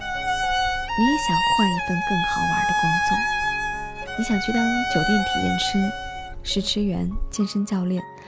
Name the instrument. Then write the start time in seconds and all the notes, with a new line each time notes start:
violin
0.00 F#5
0.88 A#5
1.78 G#5
4.06 F#5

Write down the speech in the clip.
你也想换一份更好玩的工作？你想去当酒店体验师、试吃员、健身教练、